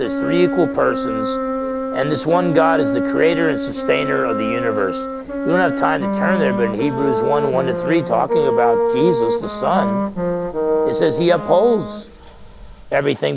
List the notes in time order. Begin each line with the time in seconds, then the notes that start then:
0.00 C#4
0.79 C4
2.26 C#4
3.74 C4
5.27 C#4
5.99 G3
6.77 A3
7.51 F3
8.27 A#3
9.40 G#3
9.71 G3
10.15 F3
10.51 D#3
11.27 G#3